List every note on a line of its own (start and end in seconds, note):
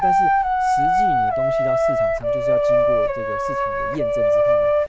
0.00 0.43 G5
0.43 1.30 F#5
1.30 2.19 E5
2.22 3.07 D5
3.07 3.95 C#5
3.97 4.86 D5